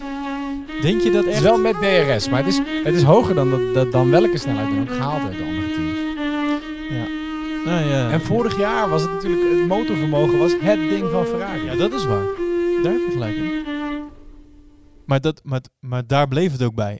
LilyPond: \new Staff \with { instrumentName = "viola" } { \time 4/4 \tempo 4 = 136 cis'4. dis'8 f'4 fis'4 | gis'4 cis'4 dis'8 f'8 fis'4~ | fis'4 f'4 cis'4 b8 cis'8 | dis'2 d'4 dis'4~ |
dis'2. g'4~ | g'4 f'4 dis'4 f'4 | dis'4 ais4 dis'8 f'8 g'4 | f'2 dis'4 d'4 | }